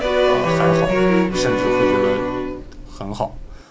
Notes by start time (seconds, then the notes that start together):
0.00 B3 F#4 B4 D5
0.43 E3 G4 C#5
0.88 F#3 F#4 A#4
1.09 E4
1.30 B2 D4 F#4 B4